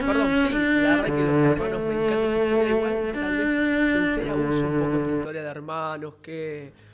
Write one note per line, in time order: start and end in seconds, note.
0.00 0.51 C#4
0.51 1.04 D4
1.06 1.57 D3
1.57 3.14 A3
3.14 4.19 D4
4.22 5.25 D3